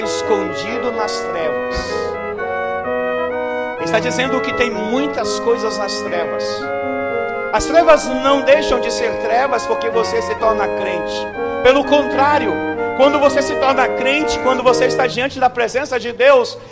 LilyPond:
<<
  \new Staff \with { instrumentName = "trumpet" } { \time 4/4 \tempo 4 = 127 e''2. dis''4~ | dis''8 e''8 fis''4 dis''4 fis''4 | gis''8 fis''8 e''4 fis''8 e''8 dis''4~ | dis''2 f''2 |
g''2 gis''2~ | gis''4 ais''4 gis''2 | g''4 gis''4 g''4 f''4 | dis''4 f''2 dis''4 | }
  \new Staff \with { instrumentName = "horn" } { \time 4/4 b'4 cis''2 b'4~ | b'4 cis''4 b'2~ | b'4 cis''8 b'8 a'4 gis'4~ | gis'4 c''4 cis''4. c''8 |
ais'4 dis''8 cis''8 c''2 | cis''2 c''2 | cis''4 gis'4 ais'4. gis'8 | g'4 c''4 ais'8 gis'8 g'4 | }
  \new Staff \with { instrumentName = "trombone" } { \time 4/4 gis'2 fis'2 | gis'4 fis'4.~ fis'16 e'16 dis'4 | e'8 dis'8 cis'4 dis'8 cis'8 c'4~ | c'4 gis'2. |
g'8 f'8 dis'2. | f'4 fis'8 f'8 dis'2 | cis'4 dis'2 d'4 | dis'2 d'4 ais4 | }
  \new Staff \with { instrumentName = "tuba" } { \time 4/4 e'8 dis'8 cis'8 b8 ais4 b4 | ais8 gis8 ais4 b2 | e4 a8 gis8 fis4 gis4~ | gis2 cis'8 c'8 ais4 |
dis'8 cis'8 c'8 ais8 gis2 | cis'4 fis4 gis2 | ais4 c'8 d'8 dis'4 ais4 | c'8 ais8 gis4 ais4 dis4 | }
>>